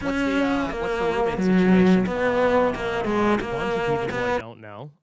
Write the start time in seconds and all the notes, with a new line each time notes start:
0.01 C#4
0.70 A#3
1.37 F#3
2.06 B3
2.75 A#3
3.05 G#3
3.41 A#3
4.11 B3